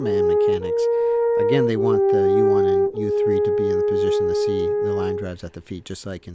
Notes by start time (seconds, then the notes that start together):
0.00 G#4
0.60 A#4
1.74 G4
2.93 G#4